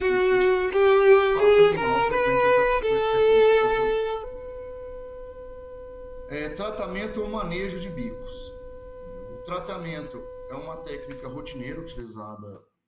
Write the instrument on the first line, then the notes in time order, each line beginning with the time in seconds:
violin
0.00 F#4
0.72 G4
1.39 G#4
1.76 A#4
2.10 B4
2.81 A4
4.23 B4